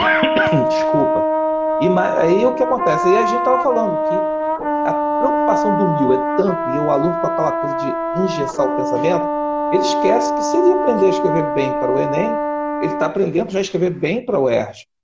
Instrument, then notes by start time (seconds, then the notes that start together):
trombone
0.00 D#4
2.78 F4
3.67 D#4
4.62 D4
6.46 E4
8.54 D4